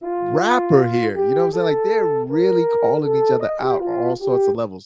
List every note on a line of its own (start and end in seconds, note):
0.01 1.14 F4
1.14 1.52 G4
1.52 2.28 A4
2.30 3.03 A#4
3.03 3.40 A4
3.40 3.59 D#5
3.60 3.79 G4
3.79 4.17 F4
4.20 4.55 G4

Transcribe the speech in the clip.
rapper here. You know what I'm saying? Like they're really calling each other out on all sorts of levels.